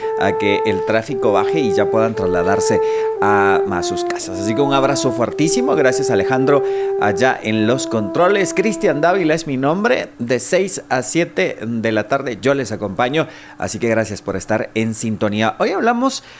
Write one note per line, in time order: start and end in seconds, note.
0.00 1.02 A4
1.08 2.13 G4
2.13 3.16 A4
3.16 3.67 G4
3.67 4.20 F4
4.21 5.26 E4
5.27 7.37 G4
7.39 9.46 E4
9.46 16.29 D4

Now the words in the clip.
a que el tráfico baje y ya puedan trasladarse a, sus casas. Así que un abrazo fuertísimo, gracias Alejandro allá en los controles. Cristian Dávila es mi nombre, de 6 a 7 de la tarde yo les acompaño, así que gracias por estar en sintonía. Hoy hablamos